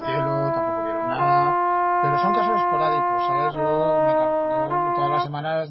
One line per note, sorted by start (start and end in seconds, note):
0.00 1.18 E4
1.18 3.53 F4
3.53 4.69 D#4
4.69 5.26 F4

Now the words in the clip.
cielo, tampoco vieron nada. Pero son casos esporádicos, ¿sabes? Yo, me, yo todas las semanas